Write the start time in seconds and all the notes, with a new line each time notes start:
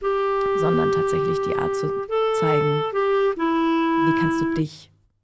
0.01 G4
2.08 A4
2.92 G4
3.36 E4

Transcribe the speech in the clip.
sondern tatsächlich die Art zu zeigen, wie kannst du dich